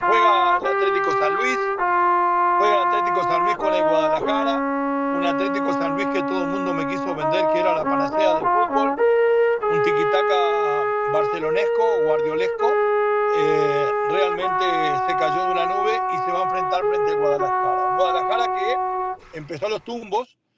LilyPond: \new Staff \with { instrumentName = "trombone" } { \time 4/4 \tempo 4 = 100 f'4 g'2 f'4~ | f'2 dis'4 cis'4~ | cis'1 | dis'4 cis'8 dis'8 f'8 cis'8 ais'4 |
gis'2. ais'4~ | ais'4 gis'2. | fis'1 | gis'4 fis'2. | }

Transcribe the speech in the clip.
Juega el Atlético San Luis, Juega el Atlético San Luis con el Guadalajara, un Atlético San Luis que todo el mundo me quiso vender, que era la panacea del fútbol, un tiquitaca barcelonesco, guardiolesco, eh, realmente se cayó de una nube y se va a enfrentar frente a Guadalajara. Un Guadalajara que empezó a los tumbos,